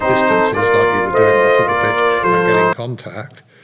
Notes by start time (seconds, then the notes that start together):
0.00 C4 D#4 G4 C5
0.28 A4
0.53 A#3 F4 A#4 D5
1.10 A3 C5 D#5
1.65 A#3 A#4 D5
2.21 F3 A4 C5
2.50 D#4